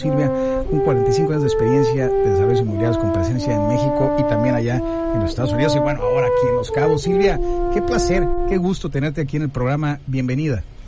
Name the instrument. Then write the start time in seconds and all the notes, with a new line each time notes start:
horn
0.00 C4
0.65 G4
1.32 A4
1.98 G4
2.67 E4
3.32 D4
4.68 E4
5.37 D4
5.98 B4
6.68 A4
7.02 G4
7.33 F4